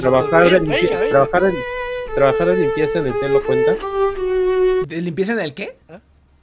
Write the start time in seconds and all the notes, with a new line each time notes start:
0.02 G#4
0.67 A4
1.39 B4
2.07 A4
3.09 G#4
3.44 A4
3.81 G4
4.15 F#4